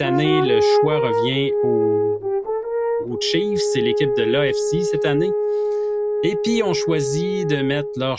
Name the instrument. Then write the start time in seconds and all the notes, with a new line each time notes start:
horn
0.02 F4
0.23 F#4
0.45 G#4
0.87 A#4
1.32 G#4
2.21 G4
2.45 A4
2.63 A#4
3.10 G#4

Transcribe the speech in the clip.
année, le choix revient aux, aux Chiefs, c'est l'équipe de l'AFC cette année. Et puis, on choisit de mettre leur